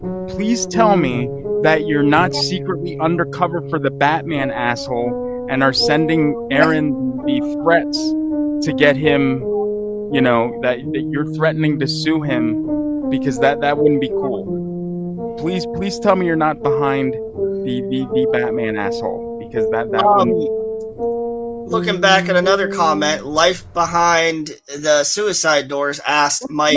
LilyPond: \new Staff \with { instrumentName = "tuba" } { \time 4/4 \tempo 4 = 83 fis4 f8 cis8 gis4 cis4~ | cis2 cis'4 b4 | ais4 c'4 d'4 dis'8 d'8 | c'8 ais8 gis4 ais4 dis4~ |
dis4 dis'8 d'8 c'8 ais8 a8 g8 | f4 ais2 a4 | g4 a4 ais4 a8 g8 | a4 ais4 f4 g4 | }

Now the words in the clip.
please tell me that you're not secretly undercover for the Batman asshole and are sending Aaron the, threats to get him, you know, that, that you're threatening to sue him because that, that wouldn't be cool. Please, please tell me you're not behind the, the, the Batman asshole because that, that Um, wouldn't looking back at another comment, life behind the suicide doors asked Mike.